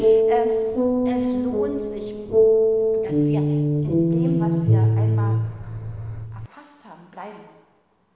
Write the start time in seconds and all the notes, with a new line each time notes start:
0.00 A3
0.75 B3
1.51 G#3
2.31 A3
3.09 D3
3.89 E3
4.65 A2